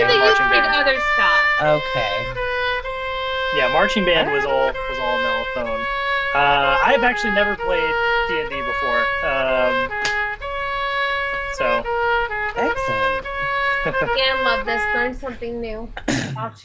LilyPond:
\new Staff \with { instrumentName = "oboe" } { \time 4/4 \tempo 4 = 127 g'2 d''4. c''8~ | c''4 b'4 c''2~ | c''4 gis'8 ais'8 c''2 | cis''2 c''8 ais'8 gis'4 |
ais'2 cis''2 | c''4 gis'4 cis''2~ | cis''8 c''8 ais'4 gis'8 ais'8 c''4 | cis''4. c''16 ais'16 c''4 gis'4 | }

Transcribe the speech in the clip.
that and you marching played band. other stuff. okay. Yeah, marching band All was all was all mellophone. Uh, I've actually never played D and D before, um, so Excellent. Yeah, I love this. Learn something new about